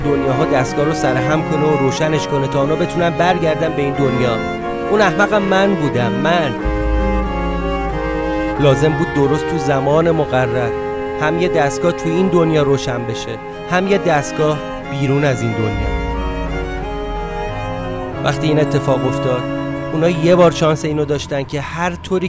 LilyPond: <<
  \new Staff \with { instrumentName = "violin" } { \time 4/4 \tempo 4 = 91 ais'4. c''8 cis''4 dis''4~ | dis''2 f''4 cis''4~ | cis''4 dis''4 c''4 cis''4 | c''4 ais'2 gis'4~ |
gis'1~ | gis'8 dis''2 f''4.~ | f''8 dis''8 f''16 fis''16 dis''2 cis''8~ | cis''1 | }
  \new Staff \with { instrumentName = "flute" } { \time 4/4 f'4 fis'4 gis'4 ais'4 | gis'4. fis'8 f'2 | ais'2 gis'4. g'8 | gis'2 g'4 gis'4~ |
gis'1~ | gis'2.~ gis'8 ais'8~ | ais'4 fis'8 gis'4. fis'8 e'8~ | e'1 | }
  \new Staff \with { instrumentName = "cello" } { \time 4/4 cis'4 dis'4 cis'2~ | cis'4 c'2 cis'8 dis'8 | e'4 dis'2 cis'4 | dis'4 f'4 dis'8 cis'8 c'4~ |
c'1~ | c'4 cis'8 dis'8 c'8 cis'4.~ | cis'2 ais8 c'4 cis'8~ | cis'1 | }
  \new Staff \with { instrumentName = "double bass" } { \time 4/4 ais8 gis8 fis4 f4 fis4 | gis2 a4 ais4 | gis4 g4 gis8 g8 f4 | dis4 cis4 dis4 gis4~ |
gis1~ | gis4 ais8 c'8 gis8 cis'8 c'8 ais8 | gis8 fis8 dis8 gis4 gis,4 cis8~ | cis1 | }
>>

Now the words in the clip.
دنیاها دستگاه رو سرهم کنه و روشنش کنه تا اونا بتونن برگردن به این دنیا. اون احمقم من بودم من. لازم بود درست تو زمان مقرر. هم یه دستگاه تو این دنیا روشن بشه هم یه دستگاه بیرون از این دنیا. وقتی این اتفاق افتاد اونا یه بار چانس اینو داشتن که هر طوری